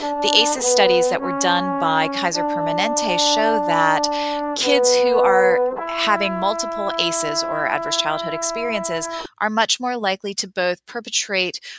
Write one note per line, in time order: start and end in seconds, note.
0.00 0.58 D4
0.60 1.17 B3
1.17 2.32 C#4
2.32 4.60 D4
4.60 5.76 B3
5.78 9.24 E4